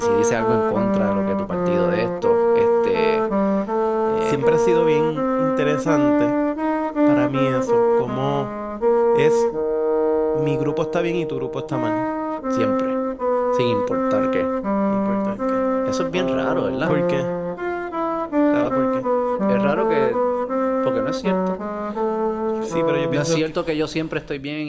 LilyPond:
\new Staff \with { instrumentName = "bassoon" } { \time 4/4 \tempo 4 = 82 ais8 a8 g4 f4 ais4 | a8 g8 a4 ais4 c'4 | d'4 dis'8 d'8 c'8 ais8 gis4 | ais4 dis2. |
dis'4 c'4 b4 c'4 | g4 c'4 c4 f4 | f'8 e'8 d'8 c'8 b8 g8 a8 b8 | c'4 fis8 gis8 a4 e4 | }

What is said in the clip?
si dice algo en contra de lo que tu partido de esto, este... eh, Siempre ha sido bien interesante para mí eso. Como es mi grupo está bien y tu grupo está mal. Siempre. Sin importar qué. Importante. Eso es bien raro, ¿verdad? ¿Por qué? Raro, Ah. ¿por qué? Es raro que... Porque no es cierto. Sí, pero yo No es pienso cierto que yo siempre estoy bien